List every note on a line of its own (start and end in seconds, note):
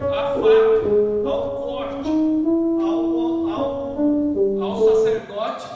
0.00 0.40 C#4
0.41 0.82 A3
0.83 1.23 G#3
1.23 2.04 C#4
2.04 2.43 D#4
2.43 3.55 E4
3.57 3.95 C#4
3.95 4.34 D4
4.34 4.75 G3
4.77 5.18 A3